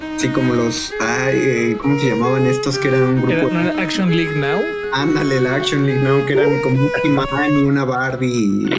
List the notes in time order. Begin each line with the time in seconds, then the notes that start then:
0.00 D#4
0.90 G#4
1.82 A#4
2.23 G#4
2.72 G4
3.16 D#4
4.06 G#4
4.98 F#4
5.87 G#4
6.34 A#4
6.74 B4
7.21 C#5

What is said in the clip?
Sí, como los, ay, eh, ¿cómo se llamaban estos que eran un Era, grupo? ¿No era Action League Now? Ándale, la Action League Now, que eran como un He-Man y una Barbie.